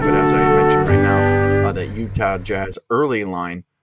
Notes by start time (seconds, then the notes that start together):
0.00 D3 A3 F#4 A4
0.86 G2 B3 D4 G4